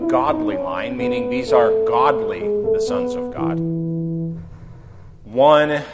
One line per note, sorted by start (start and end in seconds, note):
0.00 0.24 E4
0.28 0.49 D#4
0.49 0.96 C#4
0.99 1.46 B3
1.47 2.39 A3
2.39 2.63 G#3
2.63 2.87 A3
2.87 3.35 B3
3.37 4.32 E3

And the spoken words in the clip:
godly line, meaning these are godly the sons of God. One,